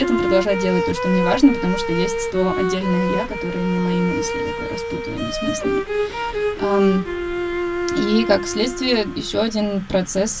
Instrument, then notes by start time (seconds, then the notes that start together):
violin
0.00 F4
0.47 A#4
0.93 B4
1.41 A#4
2.33 F#4
2.81 B4
3.30 A#4
5.17 D#5
5.62 G4
5.87 G#4
6.12 A#4
6.33 G#4
6.59 G4
7.05 F4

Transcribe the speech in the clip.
этом продолжать делать то, что мне важно, потому что есть то отдельное я, которое не мои мысли, такое распутывание с мыслями. Um, и как следствие еще один процесс